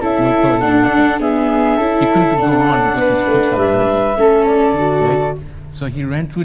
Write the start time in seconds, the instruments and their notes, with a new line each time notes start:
0.00 tuba C#4, viola E4, flute A4, clarinet E5
0.60 viola D4, tuba D4, clarinet F#5
1.19 viola B3, flute G#4, clarinet E5
1.77 tuba C#4, viola E4, flute A4
2.36 viola D4, tuba D4, clarinet F#5
2.67 tuba C#4
2.95 tuba B3, flute B4
3.26 tuba A3
3.56 tuba G3, clarinet E5
4.16 tuba A3, viola C#4, flute A4
4.46 clarinet D5
4.72 tuba D3
4.79 viola F#4